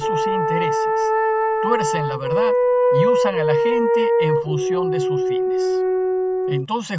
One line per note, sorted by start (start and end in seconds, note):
0.00 2.22 A4
2.22 3.33 B4
3.33 4.44 A#4
4.46 6.66 F#4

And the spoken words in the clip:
sus intereses, tuercen la verdad y usan a la gente en función de sus fines. Entonces